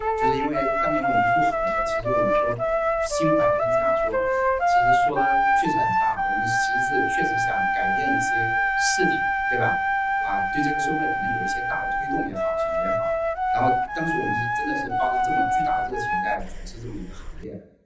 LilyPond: \new Staff \with { instrumentName = "flute" } { \time 4/4 \tempo 4 = 117 a'4 e''4 f''4 e''4 | d''4 e''4 d''4 e''4 | c''4 f''4 g''4 a''4 | g''1~ |
g''1~ | g''1 | e''2 fis''4 gis''4~ | gis''4 fis''2 gis''4 | }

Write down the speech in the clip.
就是因为当年我们入行的时候，其实我们都心怀天下，说其实说的确实很大，我们其实是确实想改变一些事情，对吧？啊，对这个社会可能有一些大的推动也好，什么也好。然后当时我们是真的是抱着这么巨大的热情在从事这么一个行业。